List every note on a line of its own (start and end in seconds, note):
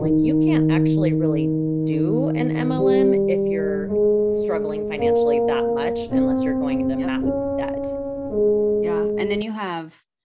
0.00 2.77 D#3
2.77 3.87 G3
3.87 4.98 G#3
4.98 6.10 A#3
6.11 7.22 C4
7.24 8.30 C#4
8.30 9.41 G#3